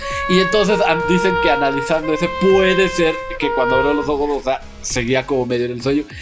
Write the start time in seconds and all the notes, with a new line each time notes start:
0.00 C#5
0.67 A#4
2.02 C5
3.40 A#4